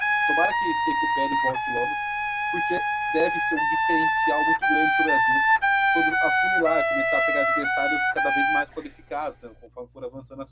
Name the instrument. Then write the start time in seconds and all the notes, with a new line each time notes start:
trumpet
0.00 G#5
0.50 A#5
1.53 G#5
3.56 A5
4.61 G5
5.07 A5
5.61 G5
6.11 F#5
6.64 E5
7.63 F#5
8.15 G5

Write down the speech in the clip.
tomara que se recupere e volte logo, porque deve ser um diferencial muito grande para o Brasil quando afunilar, começar a pegar adversários cada vez mais qualificados, né, conforme for avançando as